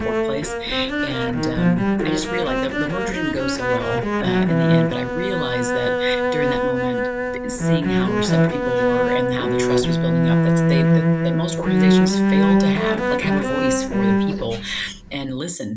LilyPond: \new Staff \with { instrumentName = "cello" } { \time 4/4 \tempo 4 = 134 a4 ais8 c'8 d'8 ais8 dis8 f8 | g8 dis8 ais8 c'8 d'8 ais8 dis'8 cis'8 | b8 ais8 gis8 fis8 e4 b4~ | b1~ |
b4 e8 fis8 gis8 e8 b4~ | b4 b,4 e2~ | e2 fis4 g4~ | g8 a8 b8 g8 c'4 g4 | }